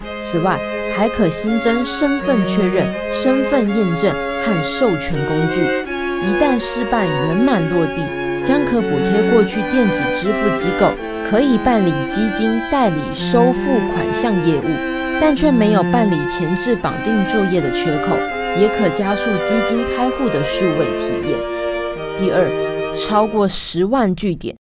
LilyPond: <<
  \new Staff \with { instrumentName = "violin" } { \time 4/4 \tempo 4 = 82 dis''2 f''8 fis''8 dis''4~ | dis''4 f''2 fis''4 | gis''4 ais''4 gis''2 | fis''4 g''4 e''8 f''8 g''4~ |
g''2 a''2 | g''4 a''2 g''4 | f''2 g''8 f''8 dis''4~ | dis''4 d''4 dis''2 | }
  \new Staff \with { instrumentName = "violin" } { \time 4/4 c''2 cis''2 | c''4 cis''2 ais'8 c''8 | cis''2.~ cis''8 b'8 | a'4 b'4 g'4 c''4~ |
c''1~ | c''1~ | c''2 d''4 c''4~ | c''4 ais'2. | }
  \new Staff \with { instrumentName = "viola" } { \time 4/4 gis'2. ais'4 | gis'2. fis'4 | f'4 fis'2 f'4 | cis'4 d'4 c'8 d'8 e'4~ |
e'2 f'2 | e'4 f'2 dis'4 | f'8 g'8 gis'4 g'2 | f'2 g'2 | }
  \new Staff \with { instrumentName = "cello" } { \time 4/4 gis2 cis'4 fis4 | gis4 cis'2 dis'4 | cis'8 b8 ais8 b8 cis'4 cis4 | fis4 b4 c'8 b8 a8 gis8 |
c'8 d'8 e'8 c'8 f8 g8 a8 ais8 | c'4 f4 f'4 c'4 | d'4 c'4 b4 c'8 ais8 | a4 ais4 dis2 | }
>>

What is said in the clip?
此外，还可新增身份确认、身份验证和授权工具。一旦试办圆满落地，将可补贴过去电子支付机构可以办理基金代理收付款项业务，但却没有办理前置绑定作业的缺口，也可加速基金开户的数位体验。第二，超过十万据点，